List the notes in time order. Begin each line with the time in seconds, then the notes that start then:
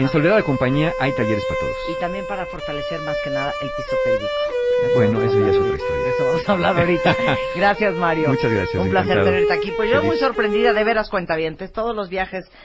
0.00 C5
2.59 D5
3.87 C5
4.19 D5
4.50 B4
5.14 G4
5.79 B4
6.44 C5
7.73 A#4
9.04 G#4
9.67 A#4
10.34 G#4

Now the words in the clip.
En Soledad de Compañía hay talleres para todos. Y también para fortalecer más que nada el piso pélvico. Bueno, eso ya es otra ahorita. historia. De Eso vamos a hablar ahorita. Gracias, Mario. Muchas gracias, Un placer encantado. tenerte aquí. Pues yo Feliz. muy sorprendida, de veras, cuentavientes. Todos los viajes